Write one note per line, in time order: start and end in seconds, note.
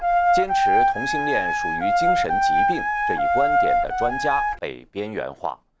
0.00 0.46 F5
0.48 0.92 G5
0.92 1.80 G#5
1.80 2.26 F5
2.27 2.72 G5
2.72 3.17 G#5
3.17 3.86 F5
3.88 4.08 F#5
4.08 4.54 G#5